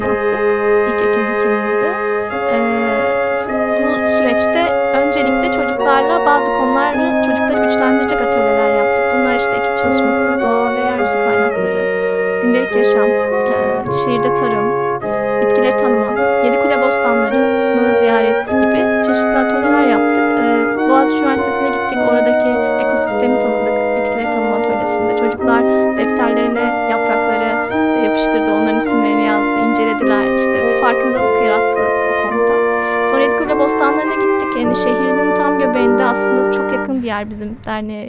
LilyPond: <<
  \new Staff \with { instrumentName = "trumpet" } { \time 4/4 \tempo 4 = 52 dis''2 f''4 dis''4 | f''4 ais''4 gis''8 fis''8 f''4~ | f''4 fis''8 f''8 dis''2 | cis''4 dis''4 f''4 g''4 |
gis''8 fis''8 f''4 fis''2 | f''2 dis''4 f''4 | g''4 f''4 dis''4 f''8 dis''8 | d''4 c''4 d''4 ais'4 | }
  \new Staff \with { instrumentName = "horn" } { \time 4/4 c''2 cis''4 dis''4 | cis''2 dis''4 cis''4~ | cis''2. c''4 | gis'4 c''4 cis''2 |
dis''4 ais'2 dis''8 cis''8 | b'4 ais'8 gis'8 g'8 dis'8 ais'4~ | ais'2 c''2 | ais'4 a'8 g'8 a'4 g'4 | }
  \new Staff \with { instrumentName = "trombone" } { \time 4/4 gis'1~ | gis'4 fis'8 f'8 dis'8 gis'4.~ | gis'4 fis'8 gis'8 ais'4 gis'8 fis'8 | f'4 gis'2 ais'4 |
gis'2 fis'8 f'8 dis'4~ | dis'4 d'4 dis'8 gis'8 d'4 | dis'4 f'4 g'4 f'4~ | f'4 fis'8 g'8 d'2 | }
  \new Staff \with { instrumentName = "tuba" } { \time 4/4 gis2 cis'4 c'4 | cis'8 c'8 ais4 c'4 cis'4~ | cis'8 c'8 ais8 gis8 fis4 gis4 | cis4 gis4 cis'4 c'8 ais8 |
c'4 d'4 dis'8 cis'8 b8 ais8 | gis4 ais4 c'4 ais4 | dis'4 d'4 c'8 ais8 a4 | ais4 dis'4 fis4 g4 | }
>>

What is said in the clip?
yaptık. İlk ekim dikimimizi. E, bu süreçte öncelikle çocuklarla bazı konuları çocukları güçlendirecek atölyeler yaptık. Bunlar işte ekip çalışması, doğa ve yeryüzü kaynakları, gündelik yaşam, e, şehirde tarım, bitkileri tanıma, yedi kule bostanları, ziyaret gibi çeşitli atölyeler yaptık. Ee, Boğaziçi Üniversitesi'ne gittik. Oradaki ekosistemi tanıdık. Bitkileri tanıma atölyesinde. Çocuklar defterlerine yaprakları e, yapıştırdı. Onların isimlerini yazdı. incelediler. İşte bir farkındalık yarattık o konuda. Sonra Yedikule Bostanları'na gittik. Yani şehrin tam göbeğinde aslında çok yakın bir yer bizim derneğe